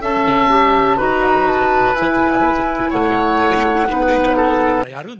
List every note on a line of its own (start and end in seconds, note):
0.00 0.98 C#4
0.00 0.48 A4
0.00 0.97 E5
0.00 0.99 A5
0.49 0.97 G4
0.97 1.94 D#4
0.97 1.94 F#4
0.97 2.90 B4
0.97 1.47 A#5
1.47 1.94 A5
1.94 2.91 E4
1.94 3.88 E4
1.94 2.91 G#5
2.90 3.89 A3
2.90 3.86 C#5
2.90 4.83 F#5
3.88 4.83 B3
3.88 4.83 D#4
3.88 4.36 B4
4.36 4.83 A4